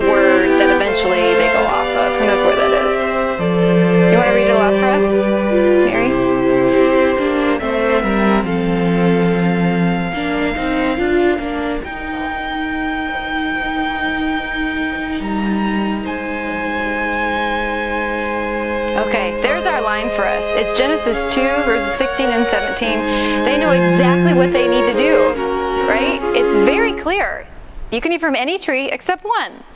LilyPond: <<
  \new Staff \with { instrumentName = "violin" } { \time 4/4 \tempo 4 = 71 c''8 g''8 f''2 e''4 | d''2. c''4~ | c''4 e''4 f''2~ | f''2 g''2~ |
g''2 ais''4 gis''4~ | gis''2. dis''4~ | dis''4 f''4 fis''4 gis''4~ | gis''4 cis''8 c''8 ais'4 gis'4 | }
  \new Staff \with { instrumentName = "violin" } { \time 4/4 g'4 c''4 d''4. c''8~ | c''2 b'4 g'4~ | g'4 c''8 ais'8 a'2 | ais'1~ |
ais'2. c''4~ | c''1~ | c''4 cis''2 c''4~ | c''4 ais'8 gis'8 fis'4 f'4 | }
  \new Staff \with { instrumentName = "viola" } { \time 4/4 e'4 a'4 g'2 | a'4 g'4. f'8 e'4~ | e'8 d'8 c'2. | d'8 dis'8 f'8 d'8 dis'2~ |
dis'1~ | dis'2. gis'4~ | gis'2 ais'4 dis'4 | f'4. dis'8 cis'2 | }
  \new Staff \with { instrumentName = "cello" } { \time 4/4 c'8 b8 a4 b4 c'4 | f4 g2 c4 | c'8 ais8 a8 g8 f2 | ais8 c'8 d'8 ais8 dis'2~ |
dis'2 g4 gis4~ | gis1~ | gis4 cis'4 ais4 gis4 | f4 ais4. c'8 cis'4 | }
>>